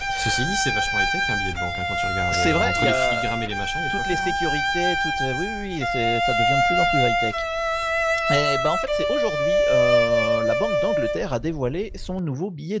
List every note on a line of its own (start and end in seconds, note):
0.00 1.54 G5
1.56 3.48 F5
3.50 5.80 G5
5.80 7.33 F5
7.33 8.86 E5
8.87 11.17 D5